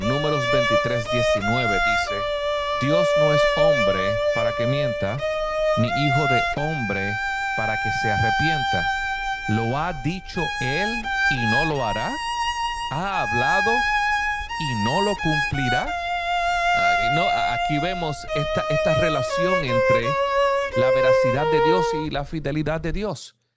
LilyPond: \new Staff \with { instrumentName = "violin" } { \time 4/4 \tempo 4 = 87 d''4. dis''8 f''4 d''4~ | d''2.~ d''8 dis''8~ | dis''8 f''4 g''2~ g''8~ | g''2. gis''4 |
g''8 gis''8 ais''2 gis''4~ | gis''4 ais''4 gis''8 fis''8 f''4~ | f''2~ f''8 dis''4. | cis''8 c''8 cis''4 c''4 ais'4 | }